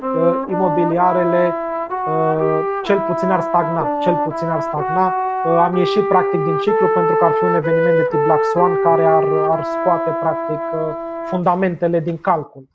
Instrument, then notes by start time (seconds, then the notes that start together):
trombone
0.00 C4
0.48 D4
0.96 E4
1.90 F#4
2.38 G4
2.85 E4
3.82 D4
4.29 E4
4.78 F#4
5.72 G4
6.67 A4
7.62 B4
8.10 A4
8.56 G4
9.52 E4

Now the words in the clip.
uh, imobiliarele cel puțin ar stagna, cel puțin ar stagna Uh, am ieșit practic din ciclu pentru că ar fi un eveniment de tip Black Swan care ar, ar scoate practic uh, fundamentele din calcul.